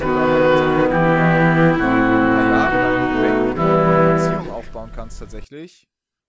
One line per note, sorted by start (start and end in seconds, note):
0.00 0.91 D#3
0.00 1.77 B3
0.00 0.88 F#4
0.00 0.88 B4
0.88 1.77 E3
0.88 2.64 E4
0.88 1.78 G4
1.77 2.65 A2
1.77 2.67 C4
1.77 3.55 F#4
2.67 3.55 B2
2.67 3.11 B3
2.67 3.56 D#4
3.11 3.53 A3
3.53 4.43 E3
3.53 4.41 G3
3.53 4.44 B3
3.53 4.44 E4